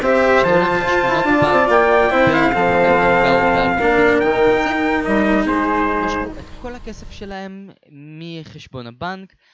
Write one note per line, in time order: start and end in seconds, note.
0.00 0.42 C4
0.00 0.44 G4
0.00 1.28 C5
0.00 0.44 E5
0.44 0.85 F3
0.44 2.10 F4
0.44 1.69 A5
0.86 1.07 F4
1.07 1.24 E4
1.24 1.45 D4
1.24 2.11 D5
1.51 1.68 C4
1.68 2.10 A#3
1.68 2.33 G5
2.10 2.54 C4
2.10 2.52 E4
2.10 2.53 C5
2.33 4.19 F5
2.52 3.80 F3
2.52 3.78 C4
2.52 3.77 A4
3.77 4.22 A#3
3.77 4.22 D4
3.77 5.45 A#4
4.19 5.06 D#3
4.19 6.32 D#4
4.19 5.03 G5
5.04 5.46 G3
5.04 5.46 D#5
5.45 6.30 G#3
5.45 6.29 G#4
5.45 6.31 C5